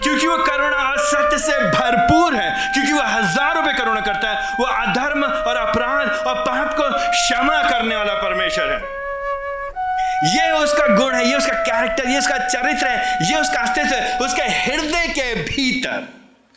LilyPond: \new Staff \with { instrumentName = "flute" } { \time 4/4 \tempo 4 = 130 c''2 d''4 dis''4 | f''4 g''2.~ | g''2. dis''4~ | dis''2. f''4~ |
f''4 dis''2 cis''4~ | cis''4 fis''2 d''4 | e''2 fis''2~ | fis''1 | }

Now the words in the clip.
क्योंकि वो करुणा और सत्य से भरपूर है, क्योंकि वो हज़ारों पे करुणा करता है, वो अधर्म और अपराध और पाप को क्षमा करने वाला परमेश्वर है। ये उसका गुण है, ये उसका कैरेक्टर ये उसका चरित्र है, ये उसका अस्तित्व है, उसके हृदय के भीतर।